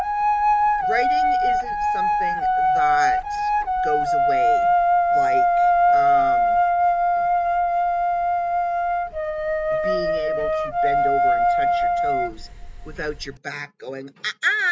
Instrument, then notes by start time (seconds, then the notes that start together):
flute
0.00 G#5
0.80 F#5
1.62 G#5
2.39 F#5
3.23 G#5
3.64 F#5
4.04 F5
9.11 D#5
10.70 F5